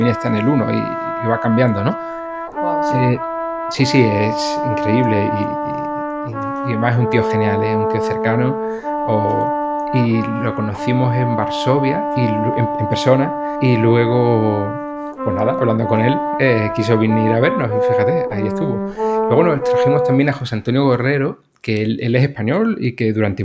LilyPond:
\new Staff \with { instrumentName = "trombone" } { \time 4/4 \tempo 4 = 95 e'1 | d'4 e'4 d'2~ | d'2 cis'4 a4~ | a2 d'2 |
cis'4 d'2.~ | d'1 | c'4 d'4 e'4 d'8 c'8 | b4 g4 a4 b4 | }